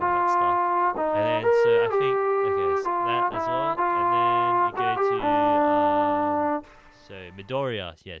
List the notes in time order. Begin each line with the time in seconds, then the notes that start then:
0.00 F4
0.96 D#4
1.42 A#4
1.90 G4
2.84 F4
3.33 E4
3.77 F4
4.76 F#4
4.96 G4
5.21 D4